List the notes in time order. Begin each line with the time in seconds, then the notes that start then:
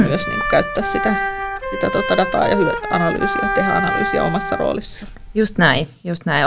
0.00 D5
0.79 G4
1.61 C5
2.41 A#4
2.80 G#4
3.19 G4